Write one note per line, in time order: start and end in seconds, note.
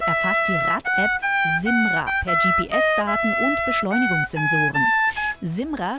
0.00 0.82 E5
0.84 1.21 F#5
1.21 1.62 G5
1.64 2.05 F#5
2.05 2.26 G5
2.27 2.68 E5
2.70 3.06 D#5
3.06 3.88 E5
3.90 4.31 F#5
4.35 4.73 G#5
4.73 5.14 A5
5.15 5.35 G#5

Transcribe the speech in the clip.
erfasst die Rad-App Simra per GPS-Daten und Beschleunigungssensoren. Simra